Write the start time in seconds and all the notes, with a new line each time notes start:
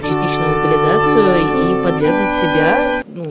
0.00 D3 F#4 A4 D5
1.03 D4
1.52 C4
2.00 B3 D4 B4 G5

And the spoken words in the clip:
частичную мобилизацию и подвергнуть себя... Ну,